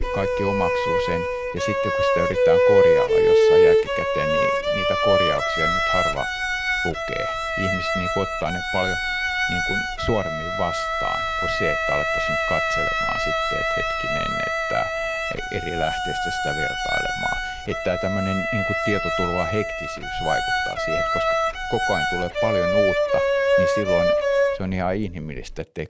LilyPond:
\new Staff \with { instrumentName = "violin" } { \time 4/4 \tempo 4 = 78 b'2 cis''4 b'4 | a'4 cis''4 d''4 e''4 | fis''4 e''2 fis''4~ | fis''4 e''2.~ |
e''1 | fis''2. e''4~ | e''2 fis''4 e''4 | fis''4 d''4 cis''4 d''8 cis''8 | }